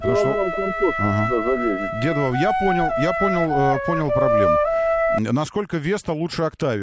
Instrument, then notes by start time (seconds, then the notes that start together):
flute
0.00 E5
2.31 F#5
2.88 E5
3.47 F#5
3.73 C#5
4.07 D5
4.64 E5